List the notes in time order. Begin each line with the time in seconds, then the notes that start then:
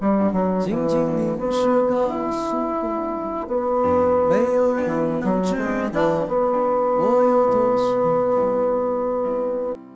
0.00 G3
0.32 F#3
0.70 E3
1.38 B3
2.07 E4
3.47 B3
4.86 E3
5.24 F#3
5.57 G#3
5.91 E3
6.27 B3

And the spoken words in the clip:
静静凝视高速公路，没有人能知道我有多想哭。